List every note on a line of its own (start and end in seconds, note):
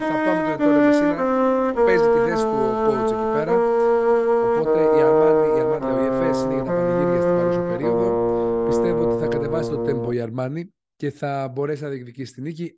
0.00 0.58 D#4
0.58 1.15 D4
1.16 1.74 C4
1.75 2.29 A#3
2.29 3.44 A3
3.47 4.62 A#3
4.63 5.78 D#3
5.78 6.65 C3
6.66 7.79 F3
7.79 10.10 A#2